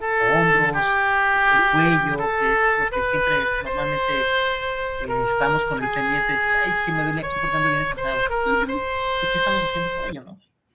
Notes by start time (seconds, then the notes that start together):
0.00 A4
0.73 G4
2.18 A4
2.91 B4
3.65 C5
5.08 A#4
5.80 G#4
7.22 C#5
7.96 C5
8.29 A#4
8.68 C5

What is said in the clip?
o hombros, el cuello, que es lo que siempre normalmente eh, estamos con el pendiente de decir, ay, que me duele aquí porque ando bien estresado. ¿Y qué estamos haciendo por ello, no?